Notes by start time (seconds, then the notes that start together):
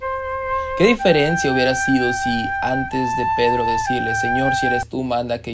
0.00 C5
0.98 G5
2.90 A5
3.86 G5